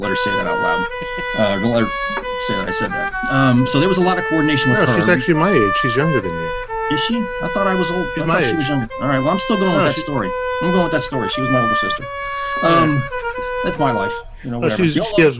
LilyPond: \new Staff \with { instrumentName = "oboe" } { \time 4/4 \tempo 4 = 135 b'4 ais'4 b'2 | cis''4 b'4 a'8 g'8 fis'4 | b'4 a'2. | d''4. c''8 b'4 a'4 |
b'2. g'4 | c''2. b'4~ | b'4 a'8 d''4. cis''4~ | cis''4. b'16 ais'16 b'4 ais'4 | }